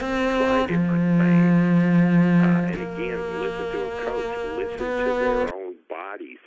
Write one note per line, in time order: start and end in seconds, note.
0.00 0.68 C4
0.68 2.73 F3
2.76 4.78 A#3
4.78 5.46 B3